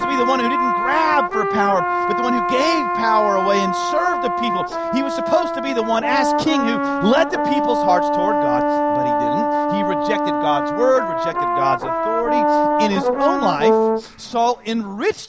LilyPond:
\new Staff \with { instrumentName = "trombone" } { \time 4/4 \tempo 4 = 137 f'2. g'4 | f'1~ | f'2~ f'8. e'4~ e'16~ | e'4.~ e'16 d'4 cis'4~ cis'16~ |
cis'8. d'2.~ d'16~ | d'1~ | d'4 e'4 f'4 e'4 | d'4. cis'16 b16 cis'4 a4 | }